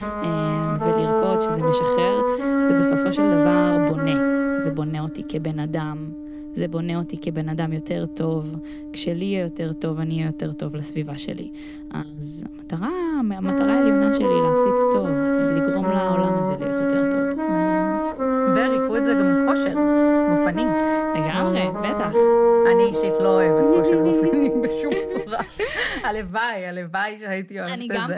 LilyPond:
\new Staff \with { instrumentName = "bassoon" } { \time 4/4 \tempo 4 = 76 gis4 a4 b4 cis'4 | d'4 cis'4 d'2~ | d'1~ | d'1~ |
d'4 cis'4 b4 cis'4 | fis4 cis'4 dis'4 c'4 | cis'4 d'4 dis'4 fis8 gis8 | ais4 dis2. | }